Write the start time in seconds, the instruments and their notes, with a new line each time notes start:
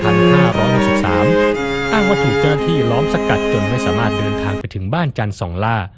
0.00 cello F3, viola F4, violin G#4 C#5
0.51 cello G3, viola D#4, violin A#4 D#5
0.76 violin C#5
1.04 cello G#3, violin G#4 C5
1.54 cello C#3, viola C#4, violin F5
2.57 cello G#3, viola C4, violin D#5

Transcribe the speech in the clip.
2563 อ้างว่าถูกเจ้าหน้าที่ล้อมสกัดจนไม่สามารถเดินทางไปถึงบ้านจันทร์สองล่า